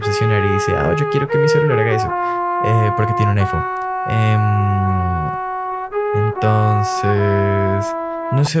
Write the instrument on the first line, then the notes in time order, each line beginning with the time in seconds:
trombone
0.01 G#4
1.28 A#4
1.70 G#4
1.90 F#4
2.08 F4
3.39 F#4
5.91 G#4
6.35 F#4
7.16 E4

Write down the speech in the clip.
obsesionar y dice, ah, yo quiero que mi celular haga eso eh, porque tiene un iPhone. Em, entonces, no sé,